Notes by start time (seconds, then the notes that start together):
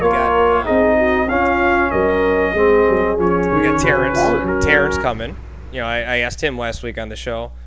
0.00 A#3 F4 A#4 C#5
0.64 C4 D#4 G#4 D#5
0.96 F#4
1.28 C#4 F4 F5
1.90 F#3 A#4 D#5
2.53 G#3 C4 G#4
2.88 F#3
3.17 F3 C#4 C#5
3.51 D#3
3.80 C#3 F#4 B4
4.12 F4
4.42 F#3 F#4 A#4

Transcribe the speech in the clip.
We got um, um, we got Terrence. Baller. Terrence coming. You know, I, I asked him last week on the show.